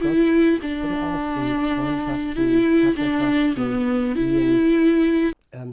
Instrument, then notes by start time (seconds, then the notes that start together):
viola
0.00 E4
0.62 D4
2.36 E4
2.96 D4
3.56 B3
4.15 E4